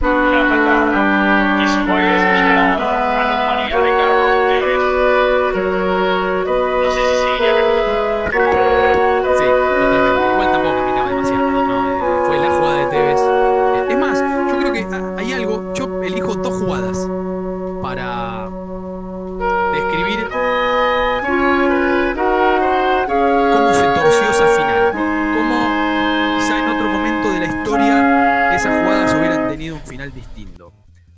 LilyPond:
<<
  \new Staff \with { instrumentName = "flute" } { \time 4/4 \tempo 4 = 65 b'4. cis''8 fis''4 e''4 | fis''4 d''4 cis''4 dis''4 | e''4 fis''4 dis''4 fis''8 gis''8 | ais''4 gis''4 fis''4 gis''4 |
ais''1~ | ais''2 gis''2 | fis''4 f''4 g''4 gis''4~ | gis''2 f''4 dis''4 | }
  \new Staff \with { instrumentName = "oboe" } { \time 4/4 fis'4 g'4 a'4 b'4 | cis''4 b'4 ais'4 b'4~ | b'4 cis''4 b'2 | cis''1~ |
cis''1~ | cis''4 ais'4 dis''4 cis''8 b'8 | ais'8 c''8 cis''2 c''4~ | c''2 gis'2 | }
  \new Staff \with { instrumentName = "clarinet" } { \time 4/4 d'2~ d'8 cis'8 b4 | fis'1 | gis'4 fis'2.~ | fis'4 f'4 fis'4. f'8 |
fis'1~ | fis'2. f'4 | fis'4 gis'4 ais'4 dis'4~ | dis'2 cis'4 dis'4 | }
  \new Staff \with { instrumentName = "bassoon" } { \time 4/4 b8 a8 g4 fis4 gis4 | ais4 b4 fis4 b4 | ais8 gis8 ais4 b8 cis'8 dis'4 | cis'4 b4 ais4 cis'4 |
fis1~ | fis2 b4 cis'4 | dis'4 cis'4 ais4 gis4~ | gis2 cis'4 c'4 | }
>>